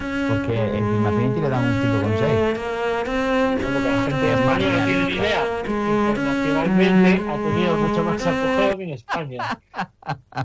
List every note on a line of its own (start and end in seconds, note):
0.00 0.50 C#4
0.54 1.54 G#3
1.54 2.04 C#4
2.04 2.55 A3
2.55 3.05 A#3
3.05 3.57 C4
3.62 4.10 C#4
4.10 4.60 C4
4.60 5.11 C#4
5.13 5.64 A#3
5.66 6.16 G#3
6.16 6.65 C#4
6.65 7.16 F#3
7.17 8.19 G#3
8.19 8.70 C4